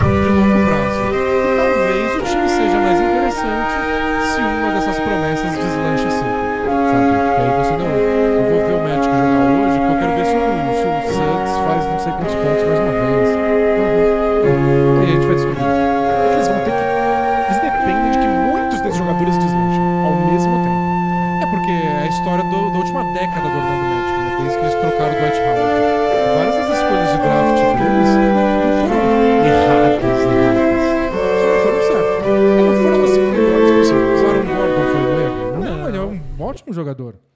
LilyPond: <<
  \new Staff \with { instrumentName = "flute" } { \time 4/4 \tempo 4 = 54 d''4 dis''4 f''4 g''4~ | g''4 gis''4 f''4 dis''4 | f''2 fis''4 dis''4~ | dis''4 cis''4 f''4 g''4~ |
g''4 a''2.~ | a''2 f''2 | g''2 f''4 e''4 | d''2 c''4 b'4 | }
  \new Staff \with { instrumentName = "violin" } { \time 4/4 b'4 c''4 ais'2~ | ais'4 gis'2.~ | gis'4 ais'2 gis'4~ | gis'2 cis''2 |
c''1~ | c''2. d''4~ | d''8 c''8 b'4 a'4 g'8 c''8~ | c''4 b'4 a'8 g'8 fis'4 | }
  \new Staff \with { instrumentName = "viola" } { \time 4/4 g'2 f'4 dis'4~ | dis'2 cis'4 gis4 | cis'2. c'4~ | c'4 f'4 gis'4 ais'4 |
e'4 f'2.~ | f'2 a'2 | d'4 e'8 d'8 c'8 d'8 e'4 | a'4 g'8 fis'8 e'4 dis'4 | }
  \new Staff \with { instrumentName = "double bass" } { \time 4/4 g4 c'4 d'4 dis'4~ | dis'4 c'4 cis'4 c'4 | cis'4 ais4 fis4 gis4~ | gis4 cis4 cis'8 c'8 ais4 |
c'4 f2.~ | f4 f'4. e'8 d'8 c'8 | b8 a8 g4 a8 b8 c'4 | fis4 g4 a4 b4 | }
>>